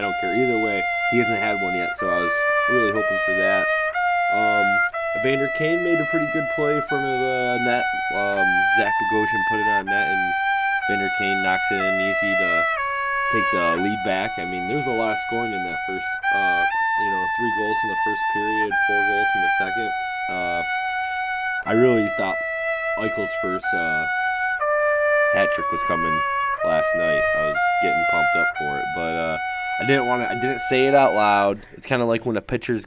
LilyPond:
\new Staff \with { instrumentName = "trumpet" } { \time 4/4 \tempo 4 = 61 f''2 d''4 dis''4 | f''4 e''2 fis''4~ | fis''8 g''8 a''4 g''4 fis''4 | e''4 cis''4 fis''2~ |
fis''8 g''8 a''2 g''4 | fis''2 e''2 | fis''4 d''4 cis''4 dis''4 | f''4 fis''2. | }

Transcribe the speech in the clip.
don't care either way. He hasn't had one yet, so I was really hoping for that. Um, Evander Kane made a pretty good play in front of the net. Um, Zach Bogosian put it on net, and Evander Kane knocks it in easy to take the lead back. I mean, there was a lot of scoring in that first. Uh, you know, three goals in the first period, four goals in the second. Uh, I really thought Eichel's first uh, hat trick was coming last night. I was getting pumped up for it, but uh, I didn't want to. I didn't say it out loud. It's kind of like when a pitcher's